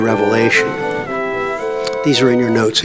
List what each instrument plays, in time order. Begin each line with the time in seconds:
0.00 tuba G3, trombone D4, horn B4, trumpet G5
0.51 tuba A3, trombone C4, horn A4, trumpet F#5
0.80 tuba B3, trombone D4
1.04 tuba C4, trombone E4, horn G4, trumpet E5
1.33 tuba B3
1.58 tuba A3, horn C5, trumpet F#5
2.12 tuba B3, trombone D#4, horn B4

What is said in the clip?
revelation. These are in your notes